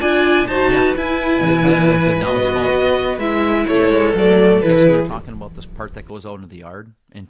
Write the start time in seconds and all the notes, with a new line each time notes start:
0.00 D4 F4 D5 G#5
0.46 D#4 F#4 C5 A5
0.72 B4
0.95 E4 G#5
1.41 E3
2.24 B3 F#4 D#5
3.18 G#3 E4 E5
3.67 A3 A4 C#5
3.89 G#3
4.14 F#3 A3 D5
4.61 E3 E4 B4
4.84 G#4